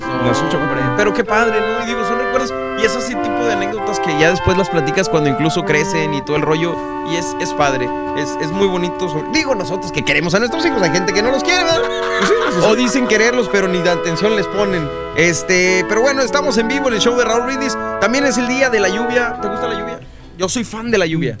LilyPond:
<<
  \new Staff \with { instrumentName = "flute" } { \time 4/4 \tempo 4 = 96 c''4 d''4 f''2 | e''4 f''4 g''4 a''8 g''8 | f''4 ais''4 a''2~ | a''1~ |
a''8. g''4 fis''4 e''4 dis''16~ | dis''4. e''2~ e''8~ | e''4 cis''4 a'4 b'4 | cis''4 b'4 a'4 gis'4 | }
  \new Staff \with { instrumentName = "oboe" } { \time 4/4 g'2 c''4 d''4 | c''4 b'4 c''2 | d''1~ | d''1~ |
d''8. a'4. b'8 cis''4 b'16~ | b'1~ | b'4 a'4 cis'8 fis'8 e'4~ | e'2 fis'4 e'4 | }
  \new Staff \with { instrumentName = "clarinet" } { \time 4/4 e'4 d'4 a'4 g'4~ | g'4 f'4 g'4 f'8 g'8 | a'4 g'4 fis'2~ | fis'1~ |
fis'8. e'4 fis'2~ fis'16~ | fis'4.~ fis'16 gis'2~ gis'16~ | gis'4 e'4 fis'8 d'8 cis'8 b8 | a4 b2. | }
  \new Staff \with { instrumentName = "bassoon" } { \time 4/4 c'4 b4 a4 b4 | c'4 d'4 e'4 f'4 | a4 g4 d'2~ | d'1~ |
d'8. cis'4 d'4 ais4 b16~ | b8. b,4 e2~ e16~ | e4 a4 fis4 gis4 | a4 e4 dis4 e4 | }
>>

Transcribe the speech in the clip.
No, nació el hombre, pero qué padre, ¿no? Y digo, son recuerdos y es así tipo de anécdotas que ya después las platicas cuando incluso crecen y todo el rollo y es, es padre, es, es muy bonito. sobre- Digo, nosotros que queremos a nuestros hijos, hay gente que no los quiere, ¿verdad? O dicen quererlos, pero ni de atención les ponen. Este, pero bueno, estamos en vivo en el show de Raúl Brindis. También es el día de la lluvia. ¿Te gusta la lluvia? Yo soy fan de la lluvia.